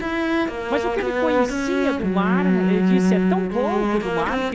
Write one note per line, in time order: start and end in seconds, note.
0.00 0.48 E4
0.48 0.98 A#3
1.01 1.49 B3
1.49 1.99 C#4
2.02 3.50 F#3
3.50 4.00 G#3
4.00 4.26 A#3
4.28 4.52 C4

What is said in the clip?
Mas o que ele conhecia do mar, ele disse, é tão pouco do mar que